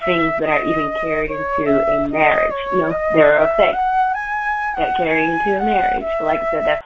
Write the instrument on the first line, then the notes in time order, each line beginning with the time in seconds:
flute
0.01 E5
0.43 D#5
1.27 C#5
1.65 E5
2.10 D#5
2.50 C#5
2.90 D#5
3.33 E5
3.72 F#5
4.13 G#5
4.74 F#5
5.07 G#5
5.58 F#5
6.00 E5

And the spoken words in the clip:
things that are even carried into a marriage. You know, there are effects that carry into a marriage. But like I said, that's